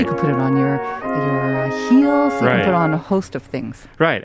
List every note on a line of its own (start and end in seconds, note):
0.00 1.02 A#3
0.00 0.51 C#4
0.00 0.49 F4
0.00 1.00 C#5
0.49 1.02 F#4
0.49 0.99 A#4
1.00 2.02 C4
1.00 1.51 F4
1.00 3.02 G#4
1.00 2.00 D#5
1.51 2.00 D#4
2.00 3.00 C#4
2.00 3.03 C#4
2.00 3.01 F5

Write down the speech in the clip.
You can put it on your, your uh, heels. You Right. can put on a host of things. Right.